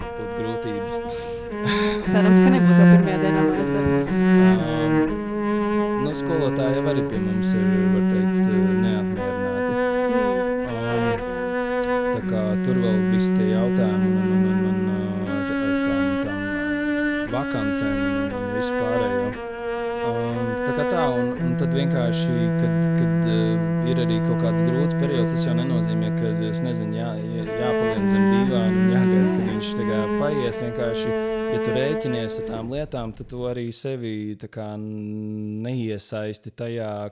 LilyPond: \new Staff \with { instrumentName = "cello" } { \time 4/4 \tempo 4 = 59 ais4. gis8 fis8 f8 dis8 cis8 | fis8 dis8 gis4 cis4 fis4~ | fis4 b4. ais8 b4 | fis2. cis'4 |
d'4 cis'4 b4 ais4 | b4 e2.~ | e2. a8 g8 | fis4 gis4 a2 | }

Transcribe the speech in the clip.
būt grūtības. Cerams, ka nebūs jau pirmajā dienā mājas darba. Um, nu, skolotāji jau arī pie mums ir, var teikt, neapmierināti. Mm, Um, kā tur vēl visi tie jautājumi, un, un, un, un, un ar, ar tām, tām vakancēm un, un, un visu pārējo. Um, tā kā tā, un, un tad vienkārši, kad, kad uh, ir arī kaut kāds grūts periods, tas jau nenozīmē, ka, es nezinu, jā, jā, jāpalien zem dīvāna un jāgaida, Jā, kad viņš kā paies. Vienkārši, ja tu rēķinies ar tām lietām, tad tu arī sevi kā neiesaisti tajā,